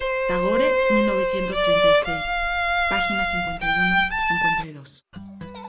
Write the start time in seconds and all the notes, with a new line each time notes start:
0.00 C5
1.52 D5
2.04 F5
3.60 G5
4.10 A5